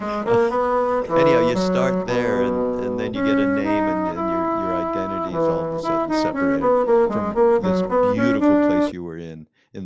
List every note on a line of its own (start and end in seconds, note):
0.00 0.25 G#3
0.25 0.50 A#3
0.50 1.01 B3
1.08 1.53 E3
1.53 2.05 F#3
2.06 3.10 B2
3.13 3.63 C#4
3.63 4.14 D#4
4.14 5.31 E4
5.31 5.82 E3
5.82 6.08 E4
6.08 6.33 D#4
6.33 6.59 C#4
6.60 6.86 B3
6.86 7.08 A#3
7.08 7.34 G#3
7.34 7.60 A#3
7.62 7.88 F#3
7.89 8.14 B3
8.16 8.39 C#4
8.39 8.91 D4